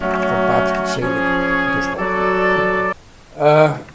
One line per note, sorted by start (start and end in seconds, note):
0.00 0.99 F#3
0.00 0.98 A3
0.00 0.98 C#4
0.00 0.97 F#4
0.99 1.98 F3
0.99 1.97 C#4
0.99 1.96 G#4
0.99 1.96 C#5
1.96 2.93 F#3
1.96 2.93 F#4
1.96 2.93 A4
1.96 2.93 D5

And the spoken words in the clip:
vom Papst selig gesprochen. Äh,